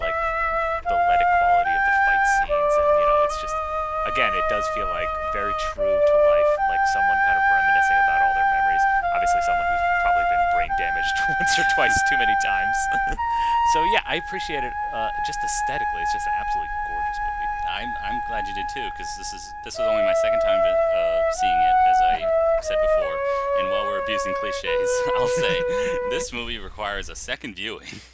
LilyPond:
\new Staff \with { instrumentName = "flute" } { \time 4/4 \tempo 4 = 73 e''4 f''4 g''4 d''4 | dis''2. d''4 | g''2. f''4~ | f''4 g''2. |
ais''4 gis''2.~ | gis''1 | e''2 fis''4 e''8 dis''8 | cis''2 b'2 | }